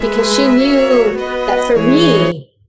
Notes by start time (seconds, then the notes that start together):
0.00 G#3 G#4 B4 E5
0.56 A#3 F#4 C#5
1.13 B3 B4 D#5
1.73 E3 E4 G#4 C#5
2.06 D#4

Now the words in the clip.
Because she knew that for me